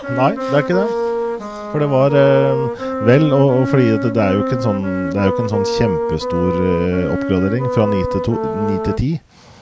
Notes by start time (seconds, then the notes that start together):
0.02 C#4
0.35 C4
0.71 A#3
1.39 G#3
2.07 A#3
2.77 C4
3.46 C#4
4.15 C4
4.81 C#4
5.15 B3
5.50 A#3
6.18 B3
6.90 C#4
7.57 B3
8.29 A3